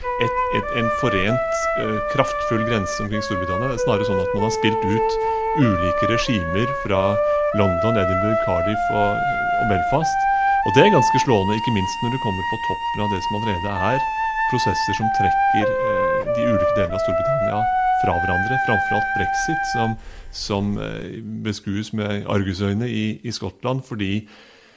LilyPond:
\new Staff \with { instrumentName = "flute" } { \time 4/4 \tempo 4 = 96 b'4 d''4 e''4 d''4~ | d''4 cis''4 b'4 a'4~ | a'4 d''4 cis''4 d''4 | e''2 f''2 |
g''4 a''4 ais''2~ | ais''2 a''2 | g''4 c''4 d''4 e''4 | fis''4 g''2. | }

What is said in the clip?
et, et, en forent, uh, kraftfull grense omkring Storbritannia. Det er snarere sånn at man har spilt ut ulike regimer fra London, Edinburgh, Cardiff og, og, Belfast. Og det er ganske slående, ikke minst når du kommer på toppen av det som allerede er prosesser som trekker uh, de ulike delene av Storbritannia fra hverandre, framfor alt brexit, som, som uh, beskues med argusøyne i, i Skottland fordi